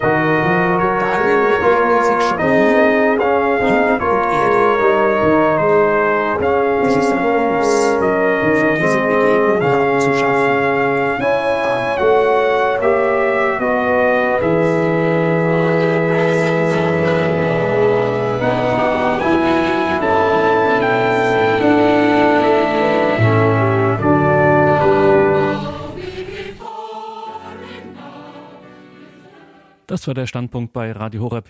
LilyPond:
<<
  \new Staff \with { instrumentName = "trumpet" } { \time 4/4 \tempo 4 = 75 dis''4 cis''2 dis''4 | f''4 cis''2 c''4 | f''2 dis''2 | f''2 gis''4 fis''4 |
e''4 dis''4 e''2~ | e''2. fis''4 | gis''4 a''4 g''4 fis''4 | e''2 d''4 b'4 | }
  \new Staff \with { instrumentName = "horn" } { \time 4/4 ais'2. gis'4~ | gis'4 ais'2 gis'4~ | gis'4 ais'2 gis'4~ | gis'2 cis''2~ |
cis''4 b'2.~ | b'1~ | b'4 a'2.~ | a'8 b'8 a'8 g'8 fis'4 g'4 | }
  \new Staff \with { instrumentName = "trombone" } { \time 4/4 fis'2 f'4 dis'4 | cis'8 dis'8 f'4 dis'2 | cis'2. c'4 | cis'2 e'4 fis'4 |
g'4 fis'4 gis'2~ | gis'2. dis'4 | e'2. d'4~ | d'4 cis'4 d'2 | }
  \new Staff \with { instrumentName = "tuba" } { \time 4/4 dis8 f8 fis8 gis8 ais4 c'4 | cis'8 c'8 ais8 gis8 g8 dis8 gis4 | cis'8 c'8 ais8 gis8 fis8 dis8 gis4 | cis2 cis'4 a4 |
ais4 b4 e2~ | e2 gis4 b4 | e'4 cis'2 d'4 | a4 a,4 d4 g4 | }
>>